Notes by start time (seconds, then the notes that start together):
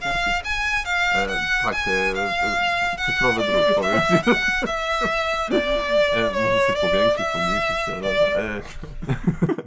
0.00 F5
0.44 G#5
0.85 F5
1.28 F#5
1.72 G#5
2.14 F5
2.97 F#5
3.38 D5
3.82 E5
4.22 F#5
4.66 E5
5.51 D5
6.33 C#5
6.75 D5
7.17 E5
8.03 D5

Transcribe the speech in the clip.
karty? E, tak, e, e, cyfrowy druk, powiem ci. można sobie powiększyć, pomniejszyć, no dobra.